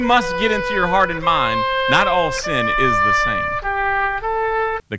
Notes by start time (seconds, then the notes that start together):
0.00 B4
1.22 C5
2.43 D5
3.62 G4
4.22 A4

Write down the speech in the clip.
must get into your heart and mind not all sin is the same. The